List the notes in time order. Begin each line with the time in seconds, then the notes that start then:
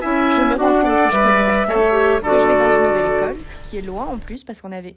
0.00 C#4 E4 E5 G#5
0.55 D4 F#4 F#5
0.84 A4 D5
1.11 G3 B4 E5
1.67 A3 A4 C#5
1.92 G4
2.20 D3 F#4 A4 D5